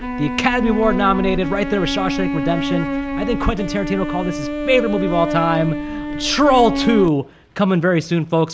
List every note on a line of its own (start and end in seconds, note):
0.00 1.41 B3
1.41 3.55 C#4
3.56 6.41 D4
6.42 7.08 C#4